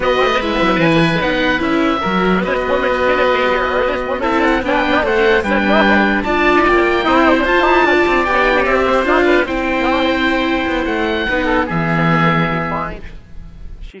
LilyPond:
<<
  \new Staff \with { instrumentName = "oboe" } { \time 4/4 \tempo 4 = 149 dis''4 e''4 gis''4 fis''4 | e''2 dis''2~ | dis''2~ dis''8 e''8 fis''8 g''8~ | g''8 fis''4 g''2 a''8~ |
a''8 g''2 a''4.~ | a''8 g''4 e''4 f''4 g''8~ | g''2. fis''4~ | fis''4 e''2. | }
  \new Staff \with { instrumentName = "oboe" } { \time 4/4 b'1~ | b'4 ais'4 b'2~ | b'2~ b'8 a'4 b'8~ | b'8 c''4 b'2 d''8~ |
d''4. c''2 d''8~ | d''2 c''4 b'8 c''8~ | c''1 | b'8 a'8 gis'2. | }
  \new Staff \with { instrumentName = "viola" } { \time 4/4 fis'4 e'2 dis'4 | e'4 fis'2.~ | fis'2~ fis'8 e'4 d'8~ | d'8 a'4 d'2 f'8~ |
f'4. e'4 f'4.~ | f'8 g'2 f'4 e'8~ | e'1 | dis'4 b2. | }
  \new Staff \with { instrumentName = "cello" } { \time 4/4 b8 a8 gis8 fis8 e4 b4 | cis'4 fis4 b2~ | b2~ b8 c'4 b8~ | b8 a4 g2 d'8~ |
d'8 ais4 c'4 f'8 e'8 d'8 | c'8 b4 c'4 d'4 c'8~ | c'2~ c'8 b8 a4 | b4 e2. | }
>>